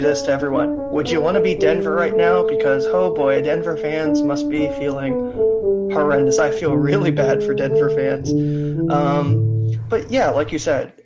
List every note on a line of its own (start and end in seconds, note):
0.00 0.52 C#4
0.54 0.76 D4
0.76 1.02 C#4
1.05 1.30 B3
1.30 1.56 A3
1.57 2.09 G3
2.09 4.04 A3
4.04 4.56 D4
4.57 5.07 C#4
5.07 5.33 B3
5.36 5.62 A3
5.62 6.10 G3
6.10 6.62 A3
6.66 7.16 D3
7.16 7.68 G#3
7.68 8.20 A3
8.25 8.74 D3
8.74 9.26 E3
9.26 9.78 A2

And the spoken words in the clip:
this to everyone. Would you want to be Denver right now? Because oh boy, Denver fans must be feeling horrendous. I feel really bad for Denver fans. Um, but yeah, like you said,